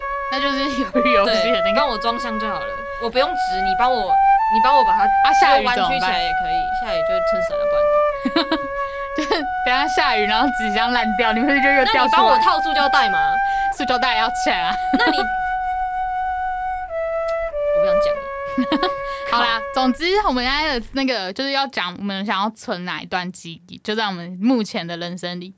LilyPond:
\new Staff \with { instrumentName = "flute" } { \time 4/4 \tempo 4 = 96 cis''4. d''8 e''4 cis''4~ | cis''4 fis''4. g''8 a''4 | g''4 fis''2 e''4 | d''4 cis''2 fis''4~ |
fis''2~ fis''8 g''8 a''4 | g''2 fis''2~ | fis''2. e''4 | d''4 cis''2. | }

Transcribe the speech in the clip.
那就是有游戏的，你帮我装箱就好了，我不用纸，你帮我，你帮我把它啊，下雨弯曲起来也可以，下雨就撑伞了，不然呢？就是等下下雨，然后纸箱烂掉，你会就又掉出来。帮我套塑胶袋嘛？塑胶袋要钱啊？那你。我不想讲了。好啦，总之我们现在的那个就是要讲，我们想要存哪一段记忆，就在我们目前的人生里。